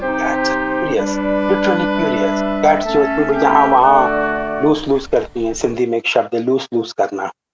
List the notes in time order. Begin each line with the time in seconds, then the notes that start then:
0.00 C3 D#4 G4 C5
0.95 G3 D4 B4 D5
1.93 E5
2.82 A3 C#4 A4
3.33 G4
3.79 D3 A3 F#4 D5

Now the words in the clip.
Cats are curious literally curious cats जो होती हैं, वो यहाँ वहाँ लूस लूस करती हैं, सिंधी में एक शब्द है लूस लूस करना।